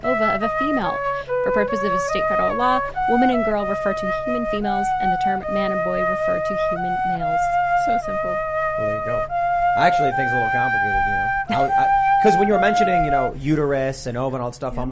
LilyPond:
\new Staff \with { instrumentName = "flute" } { \time 4/4 \tempo 4 = 144 e''4 dis''4 cis''4 b'4 | cis''4 dis''4 cis''4 fis''4 | e''8 dis''2~ dis''8 fis''4~ | fis''4 dis''2.~ |
dis''16 fis''4 f''2 dis''8.~ | dis''2~ dis''16 f''4.~ f''16~ | f''16 g''2.~ g''16 f''8 | g''2 f''2 | }